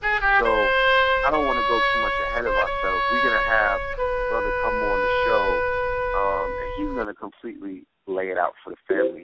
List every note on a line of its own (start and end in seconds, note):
0.02 0.20 G#4
0.20 0.42 G4
0.44 1.32 C5
1.32 2.42 C#5
2.45 2.65 C5
2.65 3.97 C#5
3.97 7.05 B4